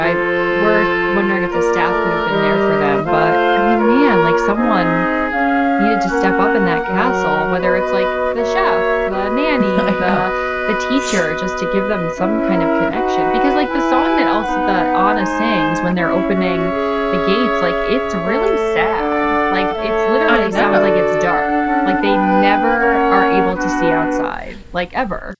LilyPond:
<<
  \new Staff \with { instrumentName = "flute" } { \time 4/4 \tempo 4 = 79 c''2 d''4 dis''4 | f''4 cis''4 dis''4 f''4 | fis''2 dis''4 e''4 | dis''1 |
e''4 fis''4 gis''4 fis''4 | gis''4 e''2.~ | e''4 fis''4 e''4 d''4 | fis''4 g''4 fis''4 b'4 | }
  \new Staff \with { instrumentName = "oboe" } { \time 4/4 a'2 ais'2 | c''4 ais'4 gis'2 | fis'4 ais'4 b'4 cis''4 | b'1~ |
b'8 ais'8 b'2. | c''4 cis''2.~ | cis''4 d''4 cis''4 a'4~ | a'4 b'4 cis''4 fis'4 | }
  \new Staff \with { instrumentName = "clarinet" } { \time 4/4 f'2. g'4 | f'2 dis'4 cis'4~ | cis'4 fis'2.~ | fis'1 |
e'4 fis'4 e'4 dis'4~ | dis'4 e'8 fis'8 gis'2 | a'2. fis'4 | d'2 cis'4 d'4 | }
  \new Staff \with { instrumentName = "bassoon" } { \time 4/4 f2 ais8 a8 g4 | a4 ais4 c'4 cis'4 | ais4 fis4 b4 ais4 | b1 |
cis'4 dis'4 e'4 b4 | gis4 cis'2. | a4 d'4 a4 d4 | d'8 cis'8 b4 ais4 b4 | }
>>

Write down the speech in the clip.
I, we're wondering if the staff could have been there for them, but I mean, man, like someone needed to step up in that castle, whether it's like the chef, the nanny, the the teacher, just to give them some kind of connection. Because like the song that also the Anna sings when they're opening the gates, like it's really sad. Like it's literally sounds like it's dark. Like they never are able to see outside, like ever.